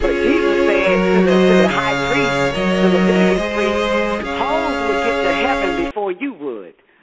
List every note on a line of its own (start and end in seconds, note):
0.00 0.85 C#4
0.00 0.84 F4
0.00 0.82 G#4
0.00 1.27 C#5
0.82 1.69 F#3
0.82 1.66 F#4
0.82 1.24 A#4
1.26 1.68 C5
1.26 1.68 D#5
1.66 2.53 C#3
1.66 2.51 G#4
1.66 3.36 C#5
1.66 2.53 F5
2.52 3.35 F#3
2.52 3.37 A#4
2.52 4.23 D#5
3.35 4.20 G#3
3.35 5.91 G#4
3.35 4.21 C5
4.22 5.91 C#4
4.22 5.91 C#5
4.22 5.91 F5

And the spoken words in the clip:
But Jesus said to the to the high priest, the Leviticus priest, hoes would get to heaven before you would,